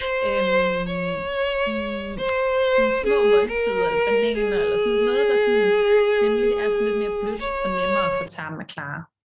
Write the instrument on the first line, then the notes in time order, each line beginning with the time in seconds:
violin
0.00 C5
0.86 C#5
2.17 C5
3.04 G#4
3.48 A#4
4.34 G#4
7.39 C#5